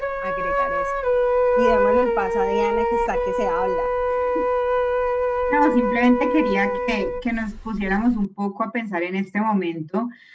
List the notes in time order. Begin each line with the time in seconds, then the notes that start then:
0.00 C#5
1.03 B4
2.05 A#4
3.11 B4